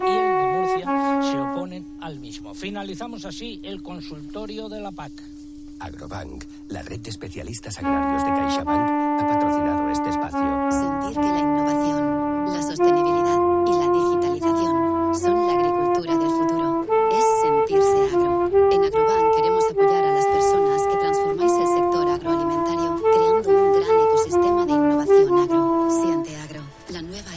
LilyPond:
\new Staff \with { instrumentName = "saxophone" } { \time 4/4 \tempo 4 = 73 fis'4 cis'4 d'2~ | d'1~ | d'4. cis'4 d'4.~ | d'8 cis'4 d'2 f'8~ |
f'4. e'4 f'4 e'8~ | e'8 a'4 g'8 f'8 g'8 a'4 | g'2 f'4 e'4 | a'8 g'8 a'8 f'8 d'8 g'16 f'16 e'4 | }